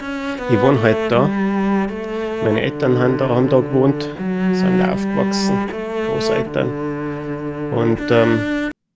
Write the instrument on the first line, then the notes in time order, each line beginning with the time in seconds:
cello
0.00 C#4
0.38 B3
0.74 A3
1.14 G3
1.89 A3
2.62 D3
4.18 F#3
4.92 G3
5.71 A3
6.45 D3
7.99 D4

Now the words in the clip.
ich wohne halt da. Meine Eltern haben da, haben da gewohnt sind aufgewachsen, Großeltern. Und ähm,